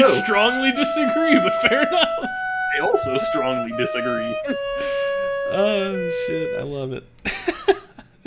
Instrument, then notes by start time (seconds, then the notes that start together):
clarinet
0.00 F#5
0.74 E5
2.21 F#5
2.91 E5
3.69 D#5
4.44 C#5
5.91 B4